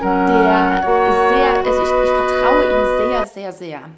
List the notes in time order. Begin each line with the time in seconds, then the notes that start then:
0.00 F#3 C#4 A#4 F#5
0.81 A#3 F#4 C#5
1.62 B3 B4 D#5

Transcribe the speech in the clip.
der sehr, also ich, ich vertraue ihm sehr, sehr, sehr.